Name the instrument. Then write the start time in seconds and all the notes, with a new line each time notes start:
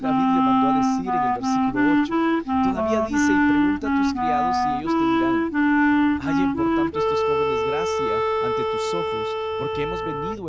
clarinet
0.00 C4
1.03 B3
1.39 C4
1.72 D4
2.07 E4
2.45 C4
2.74 A3
3.09 D4
3.80 C#4
4.13 B3
4.83 E4
5.50 D4
6.20 C#4
6.54 E4
6.92 A4